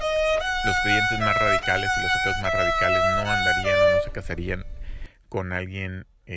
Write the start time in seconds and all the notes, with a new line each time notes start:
0.00 D#5
0.40 F#5
1.20 E5
1.62 F#5
2.44 E5
3.24 F#5
3.64 D5